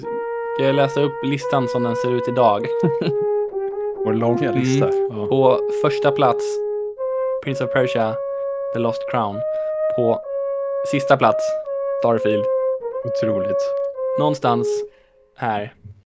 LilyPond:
\new Staff \with { instrumentName = "horn" } { \time 4/4 \tempo 4 = 129 ais'2. b'4~ | b'4. ais'4 gis'4 g'8 | gis'8 g'8 f'4 g'4 gis'4~ | gis'2. c''4 |
cis''1 | dis''2 cis''2 | dis''4 cis''4 c''4. ais'16 c''16 | cis''2 c''4 gis'4 | }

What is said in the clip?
Ska jag läsa upp listan som den ser ut idag? Vår långa Mm. lista. Ja. På första plats Prince of Persia, The Lost Crown. På sista plats Starfield. Otroligt. Någonstans här